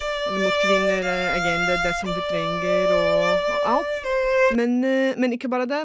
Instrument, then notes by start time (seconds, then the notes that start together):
violin
0.00 D5
1.01 F5
2.05 D5
4.03 C5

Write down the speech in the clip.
Eller mot kvinner-agenda, det som vi trenger og, og alt. Men, eh, men, ikke bare det.